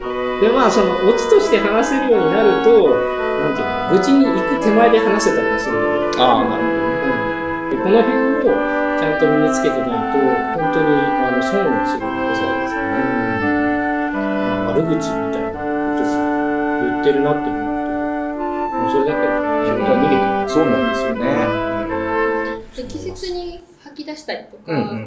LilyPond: <<
  \new Staff \with { instrumentName = "flute" } { \time 4/4 \tempo 4 = 85 dis''2 e''8 gis''8 fis''4 | dis''4 e''4. d''8 cis''8 b'8 | d''4 b'2 c''4 | d''4 e''4 fis''4 g''4 |
e''8 a''8 g''2 fis''4 | e''2 fis''2~ | fis''2 a''4 d''4 | g''4 e''4 d''8 e''8 c''4 | }
  \new Staff \with { instrumentName = "oboe" } { \time 4/4 b'2. cis''4 | b'2 a'8 gis'8 a'4~ | a'8 b'8 gis'2 a'4 | g'2 a'4 g'4~ |
g'4 c''4 a'2 | b'4 a'2.~ | a'2. g'8 a'8 | b'4 c''4 b'4 a'4 | }
  \new Staff \with { instrumentName = "clarinet" } { \time 4/4 fis'2 e'8 dis'8 cis'4 | fis'4 b4 e'2 | f'4 e'2. | d'4 c'2 d'4 |
c'8 d'8 e'2 d'4~ | d'4 cis'4 d'2~ | d'2 f'8 e'8 d'4 | g'2 e'2 | }
  \new Staff \with { instrumentName = "bassoon" } { \time 4/4 b,4 b8 ais8 gis4 ais4 | b8 a8 gis8 fis8 e4 a4 | d4 e2 a4 | b4 c'4 a4 b4 |
c'4 c4 cis'4 d'4 | g4 a4 d2~ | d4 d'4. c'8 b8 a8 | g4 c'4 gis4 a4 | }
>>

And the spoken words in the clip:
でまあそのオチとして話せるようになるとなんていうんだろう愚痴に行く手前で話せたりもするので、ああ、なるほどね。うん、でこの辺をちゃんと身につけてないと本当にあの損をするので。そうですね。うん。まあ、悪口みたいなことをね言ってるなって思うともうそれだけでね仕事は逃げていく。うんそうなんですよね。うん。適切に吐き出したりとか、うんうん。